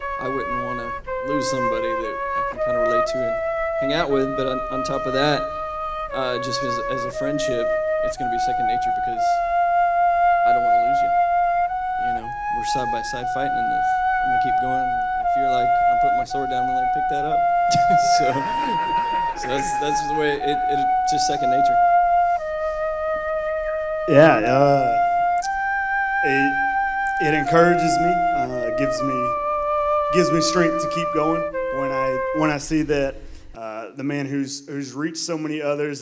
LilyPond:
\new Staff \with { instrumentName = "flute" } { \time 4/4 \tempo 4 = 59 cis''4 c''4 cis''8 dis''8 e''4 | dis''2 cis''4 dis''4 | fis''4 f''2~ f''8 fis''8 | gis''4 fis''2 f''4 |
fis''4 f''4 ais''4 gis''4 | fis''4 f''4 dis''2 | f''4 g''2 f''4 | dis''8 d''2~ d''8 c''4 | }